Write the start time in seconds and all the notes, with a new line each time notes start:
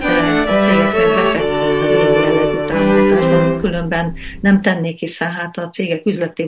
0.00 B3 D4 D5 G5
0.24 A3 F#5
0.46 G3 B4 E5
0.92 A3 A4 C#5
1.14 G4
1.35 D3 F#4 A4 D5
2.70 G3 D4 G4 B4
3.17 E3 C4 C5